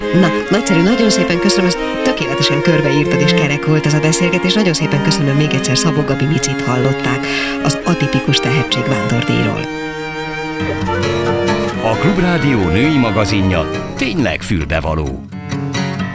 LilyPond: <<
  \new Staff \with { instrumentName = "violin" } { \time 4/4 \tempo 4 = 138 c''4 f''2 cis''4 | dis''4 cis''4 c''8 ais'8 c''4 | ais'2. dis''4~ | dis''2 f''2~ |
f''4. dis''8 gis''4 g''4 | f''2 g''2~ | g''4 d''2 dis''8 f''8 | fis''4 f''4.~ f''16 dis''4~ dis''16 | }
  \new Staff \with { instrumentName = "violin" } { \time 4/4 gis'4. ais'8 c''4 ais'4~ | ais'8 a'8 ais'2 a'4 | f'2. ais'4 | gis'1~ |
gis'2. g'4 | c''4 ais'2.~ | ais'2. fis'8 gis'8 | ais'1 | }
  \new Staff \with { instrumentName = "viola" } { \time 4/4 dis'4 cis'4 c'4 f'4 | dis'4 f'2~ f'8 dis'8 | cis'1 | c'2 cis'2~ |
cis'2 dis'2~ | dis'4 d'4 dis'2~ | dis'4 f'2 dis'4~ | dis'2 d'4 g'4 | }
  \new Staff \with { instrumentName = "cello" } { \time 4/4 gis4 cis'4 a4 ais4 | c'4 cis'8 dis'8 f'4 f4 | ais2. g4 | gis8 fis8 gis4 cis2~ |
cis4 cis'4 c'4 ais4 | gis4 ais4 dis2~ | dis4 ais2 b4 | ais8 gis8 ais4 ais,4 dis4 | }
>>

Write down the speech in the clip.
Na, nagyszerű, nagyon szépen köszönöm, ezt tökéletesen körbeírtad, és kerek volt ez a beszélgetés. Nagyon szépen köszönöm még egyszer, Szabó Gabi Micit hallották az atipikus tehetség vándordíjról. A Klubrádió női magazinja tényleg fülbevaló.